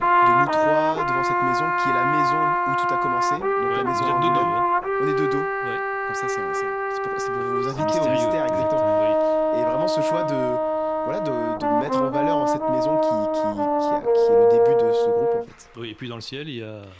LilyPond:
\new Staff \with { instrumentName = "trombone" } { \time 4/4 \tempo 4 = 124 f'4 dis'4 f'2~ | f'2. g'4 | f'2 g'2~ | g'1 |
dis'1~ | dis'1 | d'8 c'8 d'4 dis'2 | d'4 ais2. | }